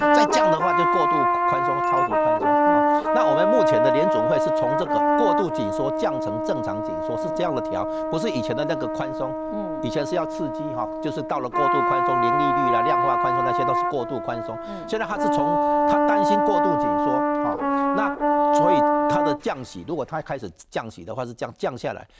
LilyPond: \new Staff \with { instrumentName = "trombone" } { \time 4/4 \tempo 4 = 99 d'8 dis'8 f'2~ f'8 dis'8 | d'4 dis'2. | d'4 dis'2.~ | dis'1~ |
dis'2. f'4~ | f'2. e'4~ | e'4 d'2.~ | d'4 cis'4 d'2 | }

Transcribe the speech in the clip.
再降的话，就过度宽松，超级宽松啊。那我们目前的联准会是从这个过度紧缩降成正常紧缩，是这样的调，不是以前的那个宽松。嗯，以前是要刺激哈，就是到了过度宽松，零利率啦、量化宽松那些都是过度宽松。嗯，现在他是从他担心过度紧缩哈，那。所以它的降息，如果它开始降息的话，是降降下来。